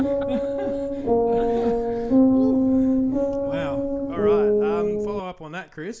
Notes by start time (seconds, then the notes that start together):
0.00 C#4
1.06 A#3
2.09 C4
3.12 C#4
4.17 G#3